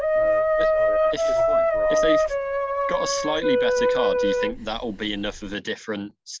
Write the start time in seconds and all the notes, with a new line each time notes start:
0.00 D#5
1.15 E5
1.70 D#5
2.28 C#5
3.41 B4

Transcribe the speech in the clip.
Uh, so yeah, if- I think point. Ferrari. If they've got a slightly better car, do you think that will be enough of a difference